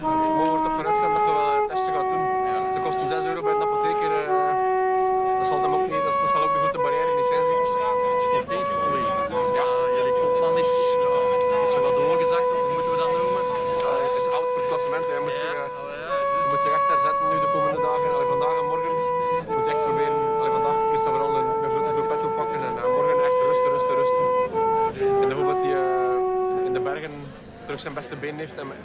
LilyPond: \new Staff \with { instrumentName = "saxophone" } { \time 4/4 \tempo 4 = 71 dis'4 gis'4 fis'2 | gis'4 fis'2 cis''4 | b'2 cis''4 b'4~ | b'1~ |
b'2. cis''4~ | cis''4 b'2 a'4~ | a'2. b'4~ | b'4 a'8 g'8 fis'2 | }